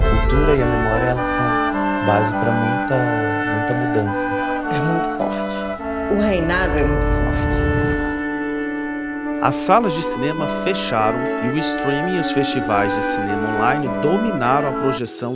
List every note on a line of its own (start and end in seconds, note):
0.00 0.56 A3
0.00 0.27 A4
0.00 0.26 C5
0.00 0.57 E5
0.27 0.56 G4
0.27 0.57 B4
0.56 0.85 D4
0.56 0.87 F#4
0.56 1.15 A4
0.56 1.15 F#5
0.89 1.13 C4
0.89 1.14 E4
1.13 1.42 B3
1.13 5.75 D4
1.13 1.73 D5
1.13 1.73 G5
1.45 1.71 A3
1.71 2.00 G3
1.71 2.31 C5
1.71 2.31 A5
2.02 2.30 F#3
2.30 2.87 G3
2.30 2.87 B4
2.30 2.89 G5
2.87 3.44 D3
2.87 4.02 A4
2.87 4.04 F#5
3.44 4.02 D4
4.04 4.63 B3
4.04 4.60 B4
4.04 4.62 G5
4.60 5.18 A3
4.60 5.18 F#4
4.60 5.20 F#5
5.18 5.75 G3
5.18 5.77 B4
5.18 6.35 E5
5.76 6.32 A3
5.76 6.34 C#4
5.76 9.80 A4
6.32 9.20 D3
6.32 10.95 D4
6.32 10.38 F#5
9.23 9.80 D4
9.80 10.36 B3
9.80 10.95 B4
10.36 10.93 G3
10.36 11.53 E5
10.95 11.54 A3
10.95 11.53 C#4
10.95 12.69 A4
11.54 12.11 D4
11.54 14.41 D4
11.54 12.69 F#5
12.11 12.68 C#4
12.68 13.26 B3
12.68 13.26 B4
12.68 13.26 G5
13.26 13.83 A3
13.26 13.83 F#4
13.26 13.84 F#5
13.83 14.40 G3
13.83 14.41 B4
13.83 14.99 E5
14.41 14.99 A3
14.41 14.99 C#4
14.41 14.70 A4
14.72 14.99 E4